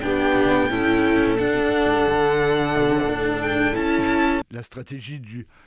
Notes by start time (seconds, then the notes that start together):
0.00 B3 D4 G4 G5
0.69 C#4 E4 A4
1.37 D4 F#5
2.06 D3
3.06 D4
3.41 G5
3.72 C#4 E4 A5